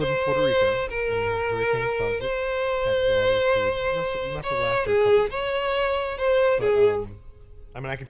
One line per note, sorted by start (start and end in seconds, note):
0.00 0.88 C5
0.89 2.20 A#4
2.20 4.40 C5
4.43 4.85 C#5
4.85 5.30 G#4
5.30 6.17 C#5
6.17 6.60 C5
6.60 7.04 G#4